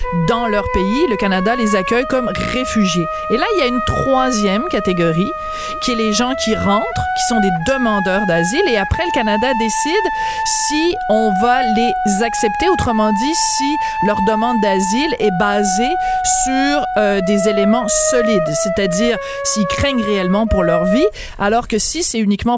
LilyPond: \new Staff \with { instrumentName = "flute" } { \time 4/4 \tempo 4 = 91 b'2 cis''4 dis''4~ | dis''1~ | dis''4. e''4 fis''4 gis''8~ | gis''4. a''2~ a''8~ |
a''8 fis''2 gis''4 a''8~ | a''2. fis''4~ | fis''2 e''4 dis''4 | e''8 dis''8 cis''2 dis''4 | }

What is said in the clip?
dans leur pays. Le Canada les accueille comme réfugiés. Et là, il y a une troisième catégorie, qui est les gens qui rentrent, qui sont des demandeurs d'asile, et après, le Canada décide si on va les accepter, autrement dit, si leur demande d'asile est basée sur euh, des éléments solides, c'est-à-dire s'ils craignent réellement pour leur vie, alors que si c'est uniquement